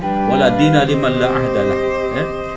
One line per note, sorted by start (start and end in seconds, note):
0.00 0.84 G3
0.00 0.85 D4
0.00 0.86 B4
0.00 0.43 G5
0.43 0.86 F5
0.84 2.56 C4
0.84 2.56 G4
0.84 2.56 C5
0.84 2.56 D#5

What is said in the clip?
wala dina liman la ahdalah. Eh?